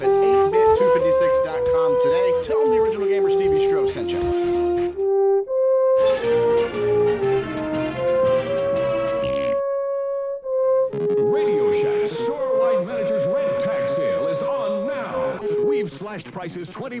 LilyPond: \new Staff \with { instrumentName = "horn" } { \time 4/4 \tempo 4 = 121 g'4 a'8 b'8 c''4 b'4~ | b'4 a'4 g'2 | f'2 g'4 c''4~ | c''8 ais'4 gis'4 g'8 dis'4 |
c''4 cis''2.~ | cis''4 c''4 gis'2~ | gis'8 ais'8 c''4 cis''2~ | cis''2~ cis''8 c''8 gis'4 | }